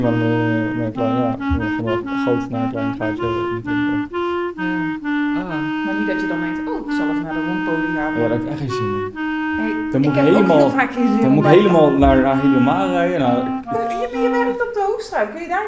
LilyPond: \new Staff \with { instrumentName = "clarinet" } { \time 4/4 \tempo 4 = 132 dis'2 c'4 cis'8 dis'8 | f'8 cis'4 c'8 cis'8 dis'8 f'4 | d'4 f'4 dis'4 d'4 | dis'2. d'4 |
dis'2. fis'4 | dis'2 cis'2 | c'4 f'4. dis'8 cis'4~ | cis'4 c'4 ais4 c'4 | }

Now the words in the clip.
maanden eh, met een klein, ja, van een groot naar een klein gaatje in het heen. Ja. Ah. Maar niet dat je dan denkt, oh, ik zal eens naar de wondpolie gaan. Ja, daar heb ik echt geen zin in. Nee, Dan ik moet ik heb ook helemaal- heel vaak geen zin Dan moet ik helemaal naar, naar Heliomar rijden. Ik- Je, maar je werkt op de Hoogstraat. Kun je daar